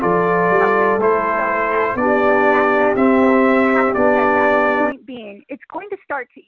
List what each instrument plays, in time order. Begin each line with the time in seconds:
0.00 tuba F3, trombone F4, horn A4, trumpet D5
0.49 tuba G3
0.98 tuba A3, trombone E4, trumpet C5
1.95 tuba B3, trombone D4, trumpet D5
2.01 horn G4
2.95 tuba C4, trombone C4, trumpet E5
3.93 tuba B3, trombone D4, trumpet D5